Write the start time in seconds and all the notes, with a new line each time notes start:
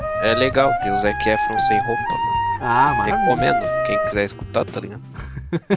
0.00 D#5
0.55 F5
0.78 F#5
1.04 G#5
1.55 G5
1.80 G#5
2.05 A#5
2.60 G#5
3.10 G5
3.36 F5
3.60 D#5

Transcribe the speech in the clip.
É legal ter o Zac Efron sem roupa, mano. Ah, maravilha. Recomendo. Quem quiser escutar, tá ligado?